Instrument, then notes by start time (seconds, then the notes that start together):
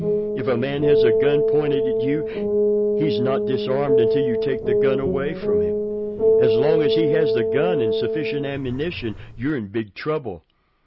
tuba
0.00 G#3
0.79 A3
2.34 G#3
3.85 A3
4.64 G#3
5.04 F#3
5.41 G#3
6.19 A3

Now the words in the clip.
If a man has a gun pointed at you, he's not disarmed until you take the gun away from him. As long as he has the gun and sufficient ammunition, you're in big trouble.